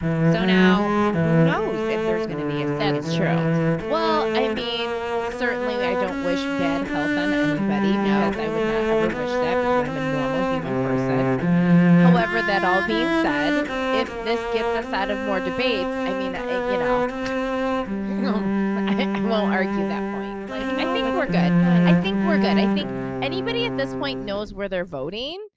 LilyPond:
\new Staff \with { instrumentName = "cello" } { \time 4/4 \tempo 4 = 79 e8 fis8 gis8 e8 a4 d4 | e4 a4 ais4 b4 | cis'4 d'4 g4 a4 | b4 c'4 c4 f4 |
f'4 e'8 d'8 c'8 ais4 c'8~ | c'4. b4 c'4 g8~ | g2. c'4 | f4 g4 c2 | }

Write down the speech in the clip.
So now who knows if there's going to be a second That's true. debate? Well, I mean, certainly I don't wish bad health on anybody because No. I would not ever wish that because I'm a normal human person. Mm-hmm. However, that all being said, if this gets us out of more debates, I mean, you know, I, I won't argue that point. Like, I, think we're good. I think we're good. I think anybody at this point knows where they're voting.